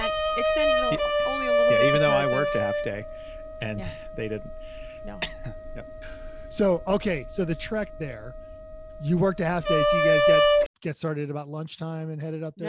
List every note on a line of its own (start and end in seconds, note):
0.00 0.97 D#5
0.97 2.88 D5
2.88 9.65 D#5
9.65 10.62 D5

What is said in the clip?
that extended a, only a little Yeah. bit. Even though I because of- worked a half day and Yeah. they didn't. No, yep. So okay, so the trek there, you worked a half day, so you guys got get started about lunchtime and headed up there.